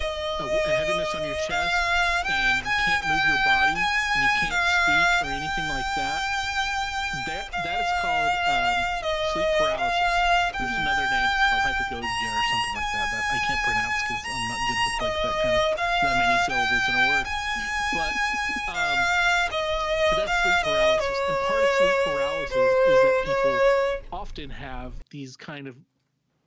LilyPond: \new Staff \with { instrumentName = "violin" } { \time 4/4 \tempo 4 = 80 dis''2 f''4 g''8 gis''8 | g''4 gis''4 f''4 g''4~ | g''2 f''2 | dis''4 f''4 g''2 |
ais''4 gis''2 ais''4 | dis''4 f''4 g''4 gis''4~ | gis''4 f''4 dis''4 f''8 dis''8 | cis''2 c''4 cis''4 | }